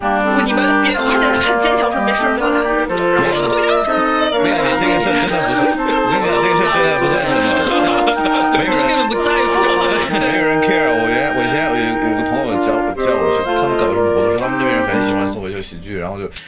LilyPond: <<
  \new Staff \with { instrumentName = "flute" } { \time 4/4 \tempo 4 = 125 g'8 a'8 ais'4 c''4 d''4 | dis''4 d''4 c''4 d''4 | dis''4 f''2 g''4 | a''4 ais''4 g''2 |
f''4 g''4 a''4 ais''4~ | ais''4 g''2.~ | g''2 f''4 dis''4 | f''8 dis''8 d''4 c''4 ais'4 | }
  \new Staff \with { instrumentName = "oboe" } { \time 4/4 d'4 g'4 f'2 | g'4 f'8 g'8 a'4 ais'4 | a'4 ais'2. | c''4 d''2 c''4~ |
c''8 ais'4. c''4 d''4~ | d''4 ais'2.~ | ais'2. c''4~ | c''4 ais'4 g'2 | }
  \new Staff \with { instrumentName = "clarinet" } { \time 4/4 ais8 c'8 d'4 c'4 ais4~ | ais8 c'8 d'8 dis'8 f'2 | dis'4 d'8 dis'8 f'8 d'8 dis'4~ | dis'4 f'4 g'8 f'8 dis'4 |
f'4 dis'2 f'4~ | f'4 dis'2.~ | dis'2 f'4 g'4 | f'2 dis'4 d'4 | }
  \new Staff \with { instrumentName = "bassoon" } { \time 4/4 g2 a4 ais4 | g8 a8 ais4 f4 ais4 | c'4 ais8 c'8 d'8 ais8 dis'8 d'8 | c'4 ais4 b4 c'4 |
d'4 dis'4 c'4 ais4~ | ais4 dis2.~ | dis4 dis'4 d'4 c'8 ais8 | a4 ais4 c'4 g4 | }
>>